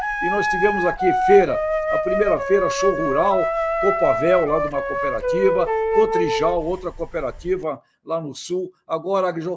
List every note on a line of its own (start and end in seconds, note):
0.00 0.94 G#5
0.97 1.44 F#5
1.46 2.37 D#5
2.37 3.29 C#5
3.29 4.46 E5
4.46 4.70 D5
4.73 5.20 C#5
5.21 5.65 B4
5.65 6.60 A4